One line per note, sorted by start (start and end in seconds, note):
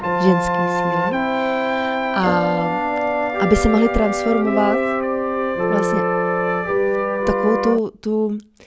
0.00 1.11 F3
0.00 1.11 F4
0.00 2.22 C5
0.00 1.12 A5
1.11 2.22 C4
1.11 2.23 E4
1.11 2.22 G5
2.22 4.43 B3
2.22 3.33 D4
2.22 4.44 D5
2.22 4.44 F5
3.33 5.55 G4
4.43 5.54 C4
4.43 6.66 C5
4.43 5.01 E5
5.02 7.78 D5
5.55 6.66 F3
5.55 6.64 A4
6.64 7.78 G3
6.64 7.20 G4
6.64 7.78 B4
7.20 7.76 F4